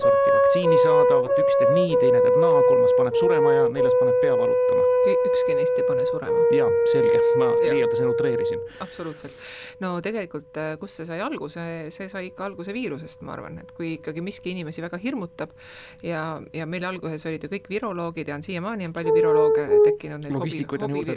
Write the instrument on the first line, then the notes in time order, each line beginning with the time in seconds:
horn
0.00 C#5
0.62 B4
1.26 C#5
1.89 B4
3.11 A#4
3.76 B4
6.26 A#4
8.72 B4
19.04 A4
19.67 G#4